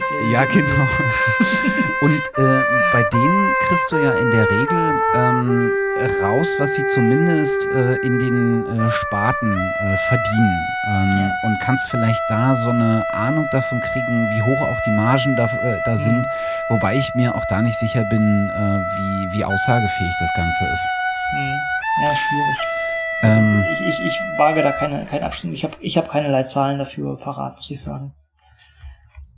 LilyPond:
\new Staff \with { instrumentName = "trumpet" } { \time 4/4 \tempo 4 = 77 c''2. d''4 | c''4 ais'4 a'4 g'4~ | g'2.~ g'16 d''8.~ | d''16 e''4 fis''2 e''8.~ |
e''1~ | e''1~ | e''4 fis''2. | a''4 e''2. | }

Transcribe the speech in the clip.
Elsevier ja, genau. Und äh, bei denen kriegst du ja in der Regel ähm, raus, was sie zumindest äh, in den äh, Sparten äh, verdienen. Ähm, ja. Und kannst vielleicht da so eine Ahnung davon kriegen, wie hoch auch die Margen da, äh, da mhm. sind. Wobei ich mir auch da nicht sicher bin, äh, wie, wie aussagefähig das Ganze ist. Mhm. Ja, schwierig. Also ähm, ich, ich, ich wage da keine, keine Abstimmung. Ich habe ich hab keinerlei Zahlen dafür parat, muss ich sagen.